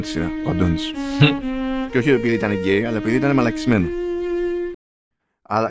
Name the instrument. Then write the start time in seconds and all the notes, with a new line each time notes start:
viola
0.00 D#4
0.94 C#4
1.41 C4
1.89 A#4
2.84 D#4
3.79 F4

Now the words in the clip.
τη σειρά ο Αντώνης και όχι επειδή ήταν γκέι αλλά επειδή ήταν μαλακισμένο αλλά